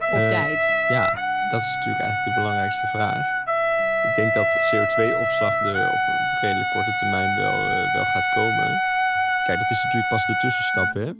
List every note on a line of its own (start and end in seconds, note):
0.00 1.15 E5
1.16 3.46 F#5
3.46 5.74 E5
5.74 10.93 F#5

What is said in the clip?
Op uh, tijd? Ja, dat is natuurlijk eigenlijk de belangrijkste vraag. Ik denk dat CO2-opslag er op redelijk korte termijn wel, uh, wel gaat komen. Kijk, dat is natuurlijk pas de tussenstap. Hè?